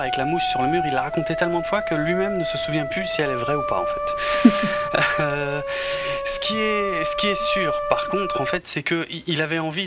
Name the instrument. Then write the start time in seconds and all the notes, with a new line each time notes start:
flute
0.00 F#5
1.08 E5
3.22 D5
5.37 C#5
6.43 D5